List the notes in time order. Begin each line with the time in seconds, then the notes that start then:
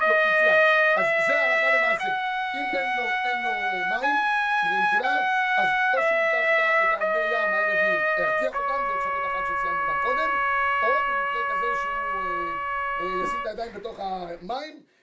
0.00 D#5
0.97 E5
2.00 F#5
4.01 G#5
5.03 F#5
5.96 E5
7.00 D#5
8.53 C#5